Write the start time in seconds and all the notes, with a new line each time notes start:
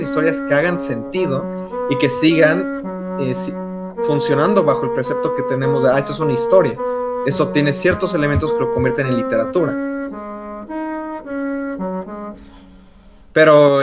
0.00 C#4
0.59 C#3
1.14 F#3
1.69 B3
2.28 C#4
2.82 F#3
3.95 A#3
5.03 B3
5.61 A#3
5.91 G#3
6.18 A#3
6.75 B3
7.29 F#3
7.88 G#3
8.43 A#3
9.01 C4
9.55 C#4
10.10 G#3
10.67 D#4
11.24 C#4
11.78 F#3
12.05 G#3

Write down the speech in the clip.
de historias que hagan sentido y que sigan eh, funcionando bajo el precepto que tenemos de, ah, esto es una historia. Eso tiene ciertos elementos que lo convierten en literatura. Pero